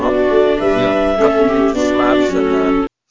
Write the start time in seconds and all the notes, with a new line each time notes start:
0.00 B3 D4 F#4 D5
0.29 A3
0.57 G3 B4 E5
1.16 A3 C#4 A4
1.47 G4
1.73 B3 D4 F#4 D5
2.28 F#3 C#4 A4